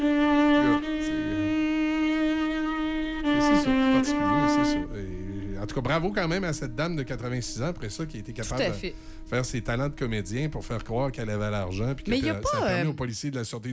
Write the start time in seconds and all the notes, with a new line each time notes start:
0.00 D4
0.81 D#4
3.24 D4
3.64 C4
4.05 D4
4.84 D#4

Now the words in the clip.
En tout cas, c'est. euh, ben, c'est ça. C'est particulier, mais c'est ça. Et, en tout cas, bravo quand même à cette dame de 86 ans, après ça, qui a été capable de faire ses talents de comédien pour faire croire qu'elle avait l'argent. Puis que Mais y a ça pas, a permis euh, aux policiers de la Sûreté